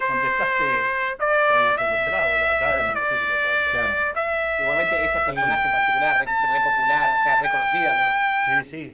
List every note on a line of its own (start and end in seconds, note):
0.00 1.18 C5
1.19 1.77 D5
1.77 2.94 E5
2.94 4.13 D5
4.15 5.34 E5
5.35 6.24 G5
6.26 7.43 A5
7.43 8.62 G5